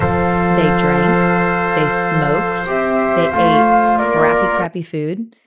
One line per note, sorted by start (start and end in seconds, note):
0.00 2.66 F3
0.00 2.65 A4
0.00 3.98 C5
0.00 2.67 F5
2.66 3.32 C4
2.66 3.32 G4
2.66 3.31 E5
3.31 3.99 A3
3.31 4.65 F4
3.31 3.97 F5
3.97 4.66 A#3
3.97 4.65 A#4
3.97 4.64 D5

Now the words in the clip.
they drank, they smoked, they ate crappy, crappy food.